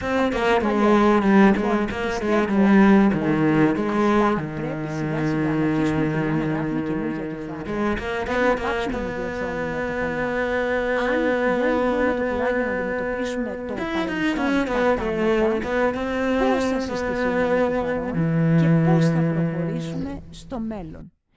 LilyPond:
\new Staff \with { instrumentName = "cello" } { \time 4/4 \tempo 4 = 96 c'8 ais8 gis4 g8 gis8 ais8 gis8 | g4 dis4 gis4 dis4~ | dis1~ | dis16 gis8 ais8 b8 ais8 b4.~ b16~ |
b1~ | b2 e'8 dis'8 cis'8 b8 | a4 b8 c'4. b4~ | b4 e2. | }